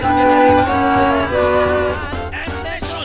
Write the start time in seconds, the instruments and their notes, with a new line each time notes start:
0.00 cello B3, clarinet D4, violin B4, flute G5
0.64 cello A#3, clarinet C#4, violin C#5, flute F#5
1.10 flute E5
1.29 cello B3, clarinet F#4, violin B4, flute D5